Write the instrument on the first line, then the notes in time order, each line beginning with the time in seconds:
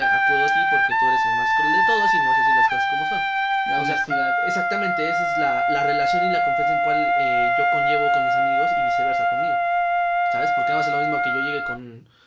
trumpet
0.00 G5
0.90 A5
2.69 G5
4.09 F5